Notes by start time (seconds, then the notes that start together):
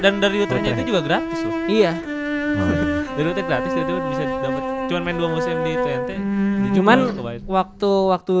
0.00 E4
2.04 D4
3.05 C4
5.09 B3
6.14 G3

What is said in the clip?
dan dari Utrechtnya Utrecht itu juga gratis loh. Iya, Oh, iya. Dari Utrecht gratis dia dia bisa dapat cuman main dua musim di Twente cuman waktu waktu